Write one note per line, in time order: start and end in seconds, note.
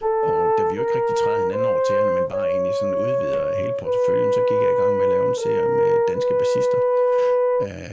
0.01 0.77 A4
0.77 1.52 A#4
1.52 2.29 C5
2.30 3.84 C#5
3.84 5.37 B4
5.37 6.13 A#4
6.13 7.67 B4